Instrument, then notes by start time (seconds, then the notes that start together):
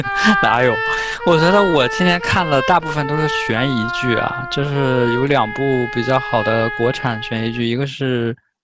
oboe
0.02 G4
0.57 A4
1.19 A#4
1.78 A4
2.19 A#4
2.34 C5
2.81 A#4
2.95 A4
3.53 F4
4.74 A#4
5.27 G#4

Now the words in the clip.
哪有？我觉得我今天看了大部分都是悬疑剧啊，就是有两部比较好的国产悬疑剧，一个是